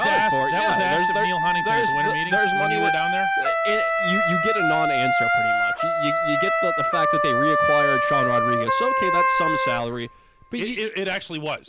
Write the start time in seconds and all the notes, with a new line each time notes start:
0.00 A5
2.30 G5
3.44 E5
4.59 F5
5.78 E5
6.91 D5
8.66 C5